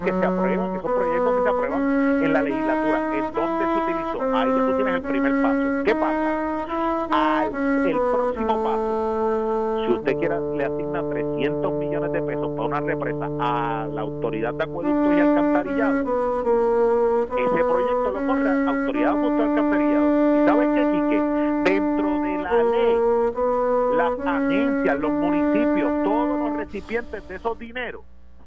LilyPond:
\new Staff \with { instrumentName = "bassoon" } { \time 4/4 \tempo 4 = 72 fis4 b4 cis'4 dis'4 | e'4 c'4 cis'4 dis'4 | e'8 dis'8 cis'8 b8 a2 | d1~ |
d4.~ d16 d'4 cis'8 b8 ais16~ | ais8. b4 cis'4 d'4~ d'16~ | d'2. ais4 | b4 cis'4 d'2 | }